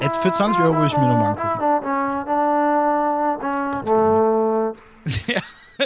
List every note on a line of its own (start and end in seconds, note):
0.00 0.45 E4
0.46 0.69 F4
0.71 0.91 E4
0.91 1.36 D4
1.36 1.59 E4
1.59 1.81 D4
1.82 2.26 C#4
2.26 3.39 D4
3.41 3.84 C#4
3.84 4.74 A3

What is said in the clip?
jetzt für 20 Euro würde ich mir noch mal angucken. Pro Stunde. Ja.